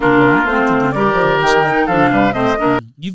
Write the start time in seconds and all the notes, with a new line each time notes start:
0.00 A#3 D4 F4 A#4
0.44 A3 C4 C5
0.91 G3 G4 A#4 D5
1.13 F3
1.41 D#3 G5
1.67 D#4
1.86 F3 D4 A4 F5
2.12 G3 B4
2.32 A3 C4 C5 D#5
2.58 A#3 D4 A#4